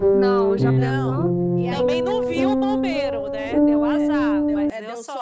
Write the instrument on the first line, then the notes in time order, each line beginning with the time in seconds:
tuba
0.00 G3
0.58 C3
1.16 F3
1.76 B3
2.35 C4
2.91 C#4
3.52 D4